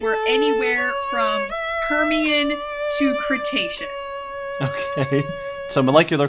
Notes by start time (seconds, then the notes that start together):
0.00 A4
0.76 C#5
1.49 E5
2.26 D5
3.77 C#5